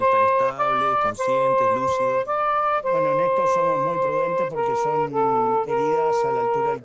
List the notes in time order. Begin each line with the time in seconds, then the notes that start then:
0.00 C5
0.57 D5
1.17 C5
2.25 D5
2.82 C5
4.53 A#4
5.10 A4
5.66 A#4